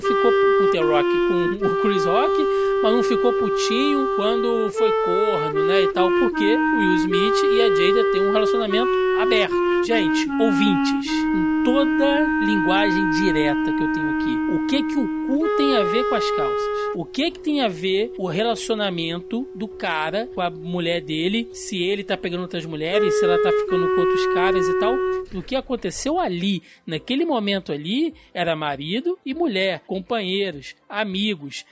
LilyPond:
\new Staff \with { instrumentName = "clarinet" } { \time 4/4 \tempo 4 = 76 g'4 f'4 g'2~ | g'2 a'4 g'8 f'8 | dis'4 g'2 fis'4 | f'8 dis'8 cis'4 dis'2~ |
dis'2.~ dis'8 gis'8~ | gis'4. fis'2~ fis'8~ | fis'1~ | fis'4 gis'4 fis'2 | }